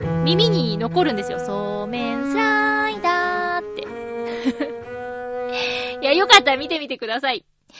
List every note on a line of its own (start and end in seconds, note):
0.03 0.97 E3
0.97 1.94 B3
1.94 2.90 C#4
2.90 3.87 G#3
3.88 4.83 A#3
4.83 6.77 B3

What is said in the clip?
耳に残るんですよ。そうめんスライダーって。いや、よかったら見てみてください。